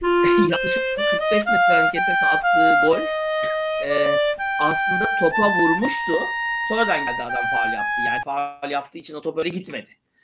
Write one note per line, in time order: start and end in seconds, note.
0.01 0.49 F4
0.49 0.97 C5
0.97 1.19 D5
1.19 1.43 D#5
1.45 1.93 F5
1.94 2.42 G5
2.42 2.90 F5
2.90 3.86 D#5
3.88 4.36 D5
4.37 5.31 G5
5.31 5.80 A5
5.80 7.25 A#5
7.28 7.76 G5
7.76 8.23 G#5